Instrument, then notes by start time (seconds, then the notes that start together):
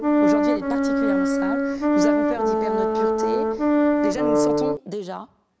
bassoon
0.00 D4
0.59 C#4
1.80 D4
2.36 A3
3.58 D4
4.15 D3